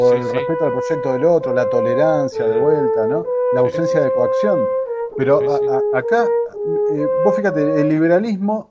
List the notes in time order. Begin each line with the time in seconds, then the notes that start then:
0.00 B4
1.39 C5
2.32 A4
3.24 B4
3.71 C5
4.86 A#4
5.12 G#4
6.01 A#4
6.53 G#4
6.97 C5
7.45 C#5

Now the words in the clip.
el respeto al proyecto del otro, la tolerancia de vuelta, ¿no? La ausencia de coacción. Pero acá, eh, vos fíjate, el liberalismo